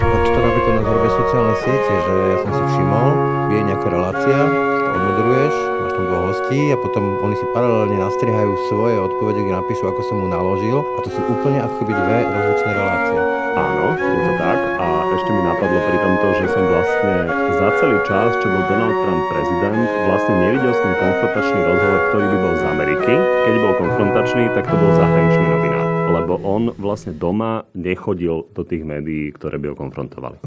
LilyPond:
<<
  \new Staff \with { instrumentName = "trumpet" } { \time 4/4 \tempo 4 = 73 cis''4 dis''2 cis''4~ | cis''4 f''4 fis''2 | dis''1~ | dis''2~ dis''8 f''4. |
fis''4 gis''4 ais''4 gis''4 | fis''4 f''4 fis''4 ais''4 | gis''4 fis''4 f''4 fis''4 | dis''4 b'4 e''2 | }
  \new Staff \with { instrumentName = "saxophone" } { \time 4/4 ais'8 c''8 cis''4 c''4 gis'4~ | gis'4 cis''2. | b'1~ | b'4. gis'2 ais'8~ |
ais'4 b'8 cis''4. c''4 | cis''8 dis''8 cis''2. | c''4 cis''8 dis''8 cis''2 | b'4 fis'4 b'2 | }
  \new Staff \with { instrumentName = "horn" } { \time 4/4 f'4 ais'4 gis'8 fis'8 f'4~ | f'4 gis'4 fis'2~ | fis'1~ | fis'2~ fis'8 f'8 gis'8 cis'8~ |
cis'8 fis'4 f'8 fis'8 f'8 dis'4 | ais'4 gis'4 fis'4. f'8 | dis'4 ais'4 gis'4 fis'4~ | fis'4 dis'4 gis'2 | }
  \new Staff \with { instrumentName = "double bass" } { \time 4/4 ais4 fis4 gis4 cis4~ | cis4 cis'4 ais2 | b1~ | b4. c'4 cis'8 b8 ais8~ |
ais8 fis8 cis'16 f16 cis'8 fis4 gis4 | ais8 b8 cis'8 b8 ais8 fis4. | gis4 ais8 c'8 cis'8 b8 ais8 fis8 | b4 b,4 e2 | }
>>